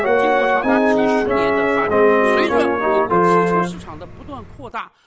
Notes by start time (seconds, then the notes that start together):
0.00 A#3 F#4 C#5 F#5
0.62 C4 D#4 G#4 G#5
0.97 F#5
1.24 C#4 E5
1.88 G#3 C4 D#5
2.20 F#4
2.48 A#3 C#4 F4 C#5
2.79 D#4 G4
3.07 F3 F4 A4 C5